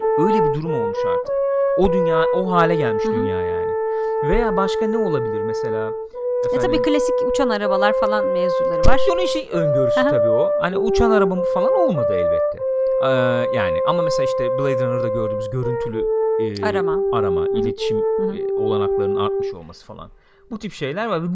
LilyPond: \new Staff \with { instrumentName = "horn" } { \time 4/4 \tempo 4 = 98 a'4 ais'8 b'8 cis''4 b'4 | a'1~ | a'2 b'2~ | b'8 c''2. d''8~ |
d''4. g'4 c''4 d''8~ | d''8 c''2.~ c''8~ | c''4. ais'8 a'4 g'4~ | g'4 a'4 g'2 | }